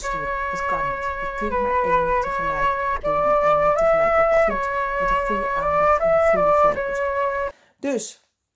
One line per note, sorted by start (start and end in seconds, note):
0.02 1.50 C#5
1.50 2.23 B4
2.23 2.98 C#5
3.03 3.75 D5
3.75 4.49 E5
4.49 5.61 C#5
5.61 5.98 D5
5.99 6.36 E5
6.36 6.73 D5
6.75 7.50 C#5